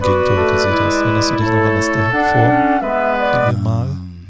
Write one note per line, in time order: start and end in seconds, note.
0.00 0.35 B3
0.00 0.67 F#4
0.00 1.39 B4
0.00 1.41 D5
0.35 0.68 A3
0.67 1.38 G#3
0.67 2.08 E4
1.39 2.10 A3
1.39 2.80 A4
1.39 2.11 C#5
2.11 2.46 D4
2.11 2.81 D4
2.11 2.81 F#5
2.46 2.82 C#4
2.81 3.51 G#3
2.81 3.51 B3
2.81 3.51 B4
2.81 3.16 E5
3.19 3.51 D5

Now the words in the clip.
Gegentore kassiert hast. Erinnerst du dich noch an das davorige Mal?